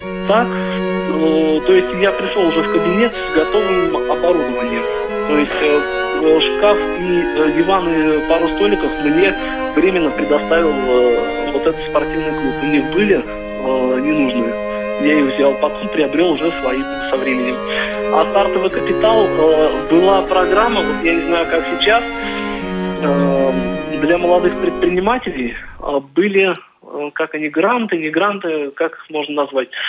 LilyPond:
<<
  \new Staff \with { instrumentName = "violin" } { \time 4/4 \tempo 4 = 77 cis''2 dis''4 e''4 | fis''8 e''8 dis''4. e''8 fis''4 | gis''2 g''2~ | g''4 f''2 g''4~ |
g''4 dis''2.~ | dis''4 f''8 fis''8 dis''2 | cis''4 dis''4 fis''4 f''4~ | f''4 dis''2. | }
  \new Staff \with { instrumentName = "violin" } { \time 4/4 ais'2 b'2 | cis''4 b'2 cis''4 | gis'4 ais'2. | c''2 ais'2~ |
ais'4 c''2.~ | c''4 cis''2 c''4 | gis'1 | ais'2. gis'8 fis'8 | }
  \new Staff \with { instrumentName = "viola" } { \time 4/4 fis'2. gis'4 | fis'2 gis'4 fis'4~ | fis'8 dis'8 f'4 dis'2~ | dis'2 d'4 dis'4~ |
dis'2 gis'2~ | gis'2 ais'4 gis'8 fis'8 | f'4 dis'8 cis'8 dis'8 c'8 cis'4~ | cis'2. c'4 | }
  \new Staff \with { instrumentName = "cello" } { \time 4/4 fis2 b8 ais8 gis4 | ais4 b4 ais8 gis8 ais4 | c'4 d'4 dis'4. d'8 | c'8 ais8 gis4 ais4 dis4~ |
dis4 gis2.~ | gis4 cis'4 gis2 | cis4 c'8 ais8 c'8 gis8 cis'8 c'8 | ais8 gis8 fis8 f8 fis8 dis8 gis4 | }
>>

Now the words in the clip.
так, э, то есть я пришел уже в кабинет с готовым оборудованием. То есть э, э шкаф и э, диваны, пару столиков мне временно предоставил э, вот этот спортивный клуб. У них были э, ненужные. Я их взял, потом приобрел уже свои со временем. А стартовый капитал э, была программа, вот я не знаю, как сейчас, э, для молодых предпринимателей э, были, э, как они, гранты, не гранты, как их можно назвать.